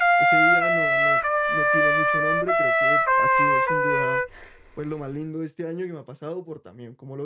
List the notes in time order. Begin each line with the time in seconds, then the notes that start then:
0.00 F5
0.61 E5
1.23 D5
2.47 E5
3.06 C5
3.66 B4